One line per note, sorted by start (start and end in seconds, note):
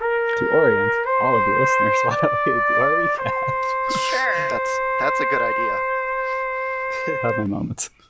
0.00 1.05 A#4
1.05 2.10 C5
2.10 3.18 D5
3.18 7.46 C5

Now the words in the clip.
To orient all of you listeners, why don't we do our recap? Sure. that's that's a good idea. Have my moments.